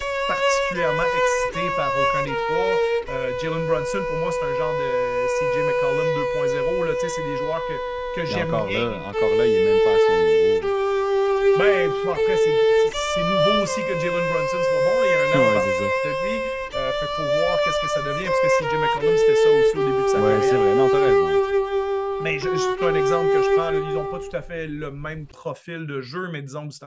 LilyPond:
\new Staff \with { instrumentName = "violin" } { \time 4/4 \tempo 4 = 79 cis''4 b'4 cis''4 ais'4 | b'1~ | b'1 | a'2 g'2 |
a'4 d''4 c''2~ | c''2 d''2 | c''8 ais'8 a'4 g'2~ | g'4. fis'8 g'2 | }